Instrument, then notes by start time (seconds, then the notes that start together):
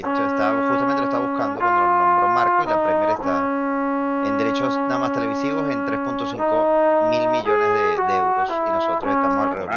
trombone
0.03 C#4
1.59 F4
2.65 D#4
3.22 C#4
6.37 D#4
7.45 G#4
7.97 F#4
8.49 E4
9.04 C#4